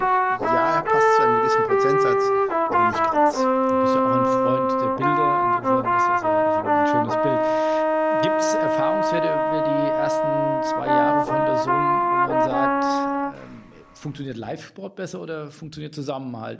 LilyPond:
\new Staff \with { instrumentName = "trombone" } { \time 4/4 \tempo 4 = 144 fis'4 e'4 a'2 | g'2 e'8 f'8 e'8 d'8 | c'1 | f'4. c'8 f'4 dis'4 |
d'4 dis'2.~ | dis'1~ | dis'2 d'4 dis'4 | f'4. dis'8 cis'2 | }